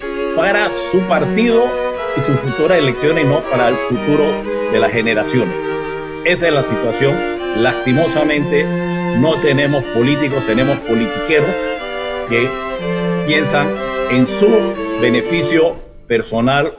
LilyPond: <<
  \new Staff \with { instrumentName = "violin" } { \time 4/4 \tempo 4 = 122 cis''2. dis''4 | e''4 fis''8 e''8 dis''4 cis''4 | dis''4 b'4 ais'2~ | ais'4 dis''4 f''4 g''4~ |
g''4 a''2. | ais''4 a''8 g''8 f''2~ | f''4 e''4 d''2 | e''4 d''4 cis''4 d''4 | }
  \new Staff \with { instrumentName = "violin" } { \time 4/4 gis'4 ais'2 b'4~ | b'4 cis''4 b'4 ais'8 gis'8 | ais'4 gis'4 g'2~ | g'4 ais'2 d''4 |
c''1 | d''4 e''4 d''4 c''4 | d''4 c''2 b'4 | c''4 ais'4 a'2 | }
  \new Staff \with { instrumentName = "viola" } { \time 4/4 f'2 fis'2 | gis'4 fis'2 g'8 gis'8 | dis'1~ | dis'4 g'4 f'2 |
e'4 f'2.~ | f'4 e'4 a'2 | g'2 a'4 g'4~ | g'4. f'8 e'4 f'4 | }
  \new Staff \with { instrumentName = "cello" } { \time 4/4 cis'4 ais4 fis4 b4 | ais8 gis8 ais4 b4 e'4 | g4 gis4 dis2~ | dis4 dis'4 d'4 c'8 ais8 |
c'4 f2 f'4 | d'4 cis'4 d'4 dis'4 | b4 c'4 f4 g4 | c'4 g4 a4 d4 | }
>>